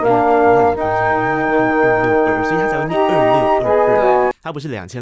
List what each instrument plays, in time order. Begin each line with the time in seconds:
0.00 bassoon A#3, saxophone D4, horn A#4, flute F5
0.74 saxophone D#4, bassoon D#4, flute G5
1.47 bassoon D#3
2.87 bassoon D#4, saxophone G4, horn D#5, flute A#5
3.63 bassoon B3, saxophone G#4, flute G#5
3.98 saxophone F#4